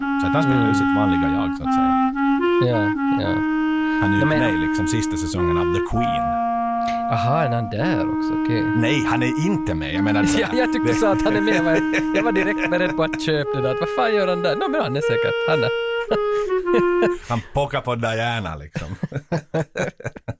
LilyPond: \new Staff \with { instrumentName = "clarinet" } { \time 4/4 \tempo 4 = 112 cis'2. c'4 | cis'8 f'8 dis'8 cis'8 dis'2~ | dis'2 f'4 ais4~ | ais2~ ais8 dis'4.~ |
dis'2~ dis'8 d'4 dis'8~ | dis'1~ | dis'4 gis'2. | ais'2 gis'8. fis'16 f'4 | }